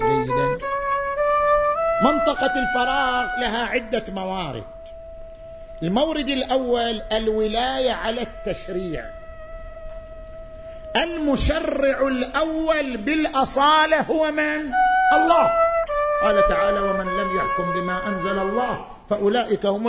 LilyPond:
\new Staff \with { instrumentName = "flute" } { \time 4/4 \tempo 4 = 102 a'8 b'8 cis''4 d''4 e''4 | fis''2 e''2~ | e''1~ | e''1~ |
e''1~ | e''1~ | e''4 fis''4 e''4 d''4~ | d''4 cis''2. | }